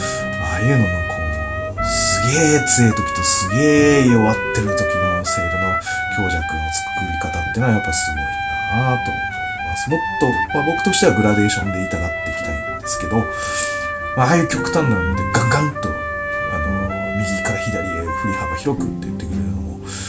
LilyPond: \new Staff \with { instrumentName = "trumpet" } { \time 4/4 \tempo 4 = 103 dis''2. e''4 | fis''4 cis''4 dis''4 b'4 | d''4 e''4 fis''4 g''4~ | g''4 fis''4 g''2 |
fis''8 g''8 a''4 g''4 fis''4 | e''2 d''2~ | d''4 ais'4 c''4 d''4~ | d''4 e''2 c''4 | }